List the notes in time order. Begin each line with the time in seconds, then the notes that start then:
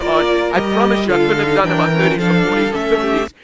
0.00 A#3 F4 A#4 D5
0.54 G3 G4 D#5
1.05 D3 F4 A4 F5
1.39 D#4
1.63 E3 D4 A#4 G5
1.91 C#4
2.16 F3 D4 A4 F5
2.49 G3
2.71 A3 C#4 E5
3.01 G4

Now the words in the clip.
on, I promise you, I couldn't have done in my 30s or 40s or 50s.